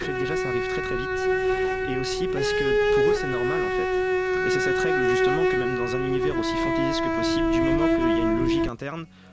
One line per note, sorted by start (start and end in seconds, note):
0.03 2.37 F#4
2.37 3.15 G#4
3.15 6.31 F#4
6.31 8.68 E4